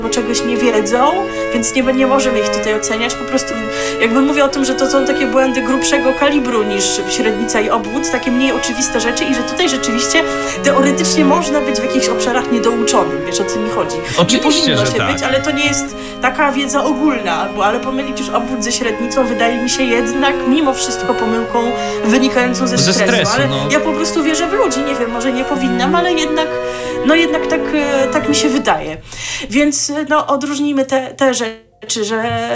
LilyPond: <<
  \new Staff \with { instrumentName = "violin" } { \time 4/4 \tempo 4 = 67 cis''2 dis''4 e''4~ | e''4 fis''4 gis''4 fis''4~ | fis''8. gis''2 e''4 dis''16~ | dis''4.~ dis''16 cis''2 dis''16~ |
dis''8. f''4 dis''2~ dis''16~ | dis''4 gis''2 fis''4 | f''8 dis''2~ dis''8 e''4 | fis''4 dis''4 b'4 e''4 | }
  \new Staff \with { instrumentName = "violin" } { \time 4/4 gis'4 cis''4 c''4 cis''4~ | cis''4 b'2.~ | b'4~ b'16 cis''8 dis''4 cis''4~ cis''16~ | cis''8. c''4 gis'4 ais'4 gis'16~ |
gis'1~ | gis'4 c''4 cis''2~ | cis''2 c''4 cis''4~ | cis''4 b'4 fis'4 b'8 a'8 | }
  \new Staff \with { instrumentName = "viola" } { \time 4/4 e'2 gis'2 | a'4 fis'4 e'4 fis'4~ | fis'8. e'4 dis'4 gis'4 a'16~ | a'8. gis'8 fis'8 f'2 dis'16~ |
dis'8. cis'4 c'2~ c'16~ | c'4 dis'4 f'4 fis'4 | gis'4 ais'4 gis'2 | fis'2 dis'8 cis'8 b4 | }
  \new Staff \with { instrumentName = "cello" } { \time 4/4 cis'4 a4 gis4 cis'4~ | cis'4 dis'4 e'4 dis'4~ | dis'8. e'4 c'4 cis'4 fis16~ | fis8. gis4 cis'4 ais4 c'16~ |
c'8. cis'4 gis2~ gis16~ | gis2 cis'8 c'8 ais4 | gis4 fis4 gis4 cis'8 b8 | ais8 fis8 b4. a8 gis4 | }
>>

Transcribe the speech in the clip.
bo czegoś nie wiedzą, więc nie, nie możemy ich tutaj oceniać. Po prostu jakby mówię o tym, że to są takie błędy grubszego kalibru niż średnica i obwód, takie mniej oczywiste rzeczy i że tutaj rzeczywiście teoretycznie można być w jakichś obszarach niedouczonym. Wiesz o co mi chodzi? Oczywiście, nie powinno się tak. być, ale to nie jest taka wiedza ogólna, bo ale pomylić już obwód ze średnicą wydaje mi się jednak mimo wszystko pomyłką wynikającą ze Ze stresu. no. ja po prostu wierzę w ludzi, nie wiem, może nie powinnam, ale jednak, no jednak tak, e, tak mi się wydaje. Więc e, no, odróżnijmy te, te rzeczy, że